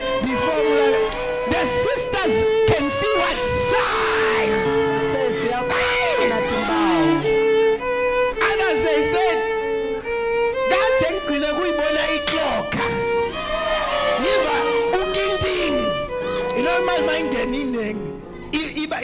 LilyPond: \new Staff \with { instrumentName = "violin" } { \time 4/4 \tempo 4 = 108 c''8 b'8 a'4 b'2 | a'4 cis''4 b'4 a'4~ | a'2 b'2 | e'4 a'4 b'4 a'4~ |
a'2 ais'4 c''4 | d''2. ais'4 | dis''4 d''8 c''8 ais'4 dis''4 | d''4 b'2. | }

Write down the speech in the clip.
before ngilala. The sisters can see what siyakhona timbawu others they said kade ngigcine kuyibona icloka yiva ukinting you know imali mayingena iningi i- iba